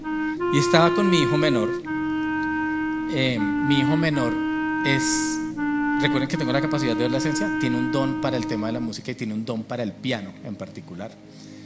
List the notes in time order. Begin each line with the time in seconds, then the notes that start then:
0.00 D#4
0.36 F4
1.81 D#4
3.34 D4
4.09 D#4
5.54 D4
6.30 D#4